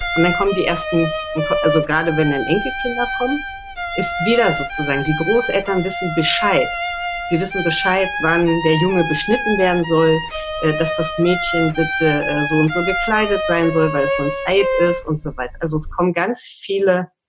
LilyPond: \new Staff \with { instrumentName = "violin" } { \time 4/4 \tempo 4 = 128 f''4 dis''2 d''4 | g''1 | f''2 g''2 | f''1 |
g''4 gis''4 ais''4 gis''4~ | gis''4 ais''4 dis''2 | f''4 g''4 gis''4 f''4 | dis''4 cis''2 c''4 | }